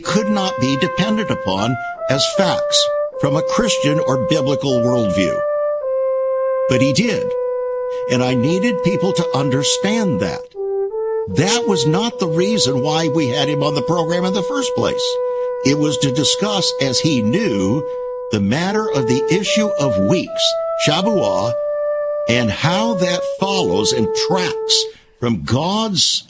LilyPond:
\new Staff \with { instrumentName = "horn" } { \time 4/4 \tempo 4 = 77 c''2 f''8 e''8 d''4 | c''2 d''4. c''8~ | c''4 b'2.~ | b'4. g'8 a'8 ais'4 b'8~ |
b'1~ | b'1 | a'4 d''4 e''4 d''4~ | d''4 cis''4 a'2 | }